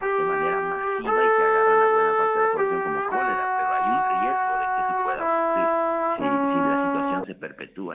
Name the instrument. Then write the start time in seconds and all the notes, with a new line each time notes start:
trombone
0.00 G4
1.06 A4
2.57 G4
3.11 F#4
5.18 E4
6.19 C#4